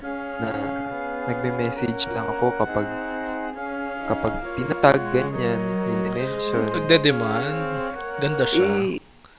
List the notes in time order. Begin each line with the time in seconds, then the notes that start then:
0.00 C#4 G#4 F5
0.89 B3
1.75 A#3 A#4 F#5
2.64 C4 D#4 G#4
3.53 C#4 F5
4.00 D#4
4.39 A#3 F4 C#5
4.84 G#3 F#5
5.29 F#3 A#4 D#5
6.17 G#3 G#4 C5
7.07 C#4 C#5 F5
7.50 C4
7.94 A#3 A#4 F#5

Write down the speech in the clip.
na nagme-message lang ako kapag kapag tinatag ganyan, minimension. Nagde-demand. Ganda siya. Eh,